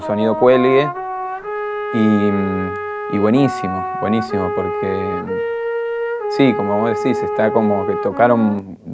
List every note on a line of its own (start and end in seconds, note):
0.00 0.48 D#4
0.50 0.94 F4
0.94 1.42 F#4
1.42 3.33 G#4
3.35 4.29 F#4
4.29 5.24 G#4
5.26 6.19 A#4
6.19 8.10 G#4
8.10 8.57 C#4